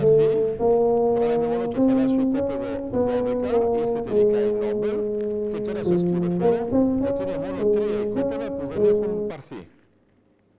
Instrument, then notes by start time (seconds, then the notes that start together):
tuba
0.00 A3
0.59 A#3
1.76 C4
2.34 C#4
2.93 B3
3.50 A#3
4.09 G#3
5.85 F3
6.41 A#3
6.71 C4
7.00 C#4
7.58 G#3
8.15 C#4
8.76 G#3